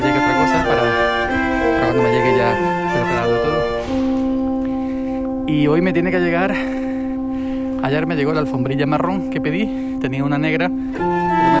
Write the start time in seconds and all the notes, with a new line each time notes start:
0.00 D4 F4 F5 A5
0.32 C4
0.49 E5
0.63 A#3 D5 G5
1.28 C4 E4 C5
1.60 A#3
1.92 A3 F4 A5
2.25 G3
2.58 F3
2.88 D5
3.05 E5
3.21 A#3 D5 G5
3.85 C4 E4 C5
10.98 F3 F4 A5
11.30 E4